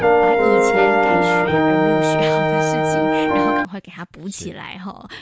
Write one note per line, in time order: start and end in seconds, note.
0.00 0.37 A#3
0.00 0.37 D4
0.00 3.65 A#4
0.00 1.46 F5
0.37 0.73 G#3
0.37 0.73 C4
0.74 1.09 G3
0.74 1.48 D4
1.09 1.46 F3
1.46 2.92 D#3
1.46 3.29 D#4
1.46 3.65 G5
2.92 3.29 D#4
3.29 3.65 D4
3.29 3.65 F4